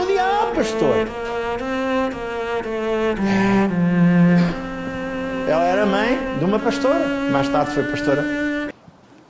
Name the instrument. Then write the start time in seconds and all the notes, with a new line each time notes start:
cello
0.00 A#3
0.57 A3
1.07 A#3
1.59 C4
2.11 A#3
2.64 A3
3.18 G3
3.69 F3
4.51 C4
6.58 C#4
7.63 D4